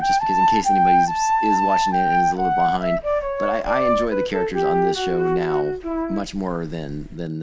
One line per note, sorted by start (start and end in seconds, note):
0.00 0.19 G5
0.19 0.62 A5
0.64 1.07 G5
1.07 1.91 A5
1.91 2.34 G5
2.36 2.79 F#5
2.80 3.01 E5
3.02 3.21 D5
3.21 3.64 C#5
3.65 4.08 D5
4.08 4.30 B4
4.30 4.52 A4
4.53 4.94 G4
4.94 5.80 F#4
5.83 6.26 E4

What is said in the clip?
just because in case anybody is watching it and is a little bit behind. But I, I enjoy the characters on this show now much more than than